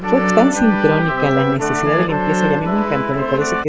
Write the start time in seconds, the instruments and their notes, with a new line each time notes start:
0.00 cello F#3, trombone D4, oboe A4 D5
0.52 cello G3, oboe G4 B4
1.05 cello C3, trombone C4, oboe E5
1.32 trombone B3
1.56 cello D3, trombone A3, oboe F#4 D5
1.82 cello E3, oboe G#4
2.08 cello F#3, trombone D4, oboe A4 C5
2.62 cello G#3, oboe E4 B4
2.88 trombone E4
3.14 cello A3, trombone C4, oboe C5
3.38 oboe F#4 D5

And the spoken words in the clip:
Fue tan sincrónica la necesidad de limpieza y a mí me encantó, me parece que